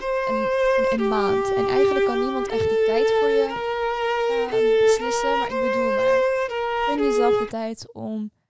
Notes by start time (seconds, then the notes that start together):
0.00 C5
0.98 G4
2.50 A4
3.49 A#4
4.51 A4
4.99 A#4
5.50 C5
6.48 A#4
6.98 G#4